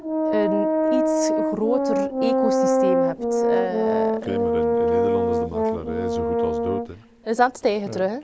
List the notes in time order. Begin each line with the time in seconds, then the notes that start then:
0.00 D#4
1.60 C#4
2.09 C4
3.18 A#3
3.68 A3
4.22 A#3
5.51 A3
5.83 A#3